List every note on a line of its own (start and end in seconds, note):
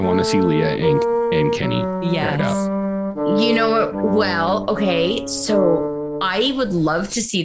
0.00 0.78 A3
0.80 1.58 A#3
1.60 2.37 F#3
2.37 3.14 G3
3.14 3.90 D3
3.90 4.68 G2
4.70 5.46 C#3
5.46 6.24 D3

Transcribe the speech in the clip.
want to see Leah and, and Kenny paired up. You know what? Well, okay. So I would love to see